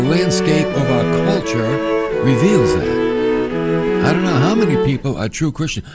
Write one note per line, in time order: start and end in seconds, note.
0.00 0.70 F#3
0.00 0.71 F#4
0.00 0.71 A4
0.00 1.43 D5
0.71 1.40 E3
0.71 1.40 B3
0.71 1.41 G#4
1.40 2.10 A3
1.40 2.45 A3
1.40 2.10 E4
1.40 2.11 C#5
2.10 2.81 D#3
2.10 2.80 F#4
2.10 2.79 B4
2.47 2.80 F#3
2.79 3.50 B2
2.79 4.19 B3
2.79 3.15 E4
2.79 3.49 A4
3.15 3.50 D#4
3.49 3.86 E3
3.49 4.92 E4
3.49 4.19 G#4
3.86 4.20 F#3
4.20 4.55 A3
4.20 4.55 C#4
4.20 4.53 F#4
4.53 4.90 F#3
4.53 4.89 A3
4.53 4.70 G#4
4.72 4.90 A4